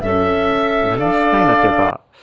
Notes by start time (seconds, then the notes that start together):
0.00 C#4 A4 E5
0.97 D4 D5 F5